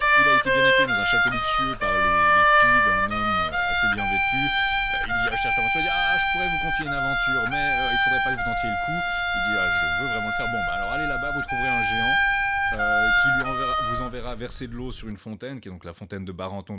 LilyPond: \new Staff \with { instrumentName = "oboe" } { \time 4/4 \tempo 4 = 136 d''4 c''4 f''4 dis''4 | d''2. dis''4 | f''4 g''2~ g''8 f''8 | g''2.~ g''8 f''8~ |
f''4 g''2 f''4~ | f''1~ | f''2 g''2~ | g''4 f''4. dis''4. | }